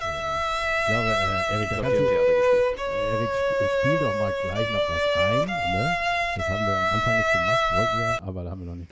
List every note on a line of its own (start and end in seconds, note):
0.00 1.82 E5
1.83 2.74 B4
2.77 4.55 C#5
4.55 5.45 D5
5.47 6.38 F5
6.38 8.19 E5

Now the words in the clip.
ja, ich glaube, äh, Erik, Ich glaube, die haben Theater gespielt. Erik, sp spiel doch mal gleich noch was ein. Ne? Das haben wir am Anfang nicht gemacht, wollten wir, aber da haben wir noch nicht